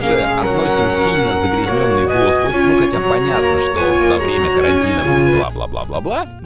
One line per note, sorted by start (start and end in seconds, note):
0.00 0.20 A#3
0.00 1.68 C#4
0.00 0.42 G#4
0.00 0.42 F5
0.20 0.41 G#3
0.41 1.67 F#3
0.41 1.66 A#4
0.41 2.08 F#5
1.66 2.08 A#3
1.66 2.53 F#4
1.66 2.06 C#5
2.06 2.50 B3
2.06 2.48 D#5
2.06 2.92 G#5
2.51 2.93 C#4
2.51 2.91 F4
2.51 5.24 C#5
2.91 3.34 F#3
2.91 3.74 F#4
2.91 3.76 A#5
3.34 3.76 A#3
3.76 3.98 B3
3.76 4.19 F4
3.76 4.18 G#5
3.98 4.18 A#3
4.18 4.38 G#3
4.18 4.81 F#4
4.18 4.60 A#5
4.38 4.59 F#3
4.61 5.03 C#4
4.61 5.44 G#5
4.81 5.01 D#4
5.03 5.44 C#3
5.03 5.44 F4
5.24 5.44 B4